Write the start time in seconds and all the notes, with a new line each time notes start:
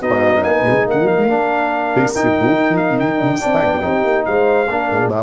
0.00 B3 D#4 F#4 D#5
0.43 A#3 B4 G#5
0.65 G#3
0.86 A#3 A#4 F#5
1.07 F5
1.28 D4
2.14 D#4 G5
2.76 F5
2.99 G5
3.17 D4
3.39 C4 D4 D5
3.63 B3
3.81 C4 D#4 G4
4.04 A#3
4.25 G#3 C5 F5
4.69 A#3 D4 A#4
4.90 G#4